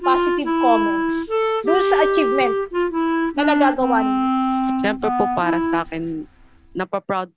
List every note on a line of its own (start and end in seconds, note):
0.00 0.42 F4
0.42 1.25 E4
1.27 1.63 A4
1.63 2.68 G4
2.71 2.90 F4
2.90 3.31 E4
3.33 3.75 D4
3.77 4.98 C4
4.98 5.40 B3
5.40 5.82 E4